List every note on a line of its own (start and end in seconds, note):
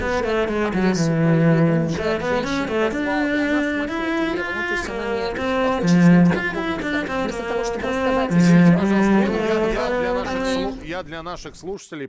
0.00 0.23 B3
0.23 0.47 A3
0.48 0.72 G#3
0.73 0.95 F#3
0.95 1.93 E3
1.98 2.20 A3
2.20 2.43 B3
2.43 2.68 C#4
2.68 2.91 A3
2.91 3.88 D4
3.88 4.36 E4
4.37 4.85 F4
4.86 5.35 A#3
5.37 5.82 C4
5.82 6.30 F3
6.35 6.55 F4
6.55 6.79 E4
6.82 7.06 D4
7.07 7.29 C4
7.29 7.78 A#3
7.82 8.29 C4
8.29 8.78 F3
8.78 9.26 G3
9.26 9.75 A3
9.75 10.24 B3
10.25 10.74 C4